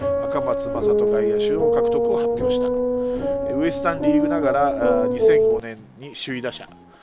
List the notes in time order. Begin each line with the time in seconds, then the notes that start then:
0.00 C#4
0.78 G#3
1.59 A#3
2.39 B3
3.20 C#4
4.01 D4
4.40 C#4
4.81 B3
5.19 A3